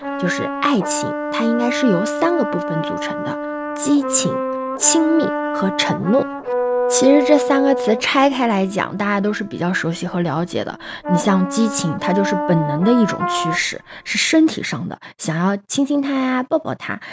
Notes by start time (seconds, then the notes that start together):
0.00 C#4
0.82 D4
4.00 C4
4.80 D4
6.03 C#4
6.43 B3
8.03 E4
11.03 D4
11.23 C#4
12.00 D4
12.81 E4
13.20 F4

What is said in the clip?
就是爱情它应该是由三个部分组成的：激情、亲密和承诺。其实这三个词拆开来讲，大家都是比较熟悉和了解的。你像激情，它就是本能的一种驱使，是身体上的，想要亲亲他呀，抱抱他。